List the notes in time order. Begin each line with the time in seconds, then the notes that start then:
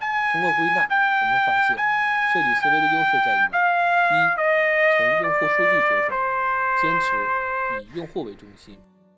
0.00 G#5
0.89 G5
1.76 G#5
2.61 G5
3.52 F5
4.37 D#5
5.23 D5
6.10 C5